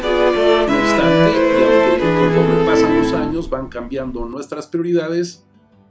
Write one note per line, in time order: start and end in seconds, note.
0.00 0.34 B3
0.00 0.67 F4
0.00 0.33 G#4
0.00 0.67 D5
0.34 0.68 A3
0.34 0.67 A4
0.67 1.01 G#3
0.67 1.99 E4
0.67 1.65 B4
0.67 1.00 E5
1.02 1.32 E3
1.02 1.32 D5
1.32 1.98 A3
1.32 1.98 C5
1.65 1.98 A4
1.98 2.66 E3
1.98 2.32 D4
1.98 2.65 G#4
1.98 2.31 B4
2.32 3.33 C4
2.32 3.31 A4
2.66 3.32 A2
2.66 3.33 E4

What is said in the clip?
No obstante, y aunque conforme pasan los años van cambiando nuestras prioridades,